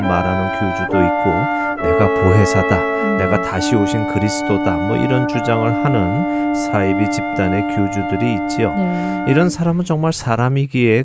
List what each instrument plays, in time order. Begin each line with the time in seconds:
0.00 tuba C#4, trombone E4, horn A4, trumpet G5
0.88 tuba D4, trombone D4, trumpet F5
1.77 tuba A3, trombone C#4, trumpet E5
3.53 trombone D4, tuba D4, trumpet F#5
5.31 trumpet F5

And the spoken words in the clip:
말하는 교주도 있고 내가 보혜사다, 음. 내가 다시 오신 그리스도다 뭐 이런 주장을 하는 사이비 집단의 교주들이 있지요. 네. 이런 사람은 정말 사람이기에